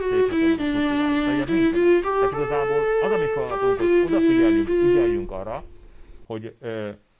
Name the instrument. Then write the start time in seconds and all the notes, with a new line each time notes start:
viola
0.00 F#4
0.31 E4
0.58 D4
1.48 E4
1.73 F4
2.03 G4
2.32 A4
3.50 G4
3.79 F4
4.07 E4
4.67 F4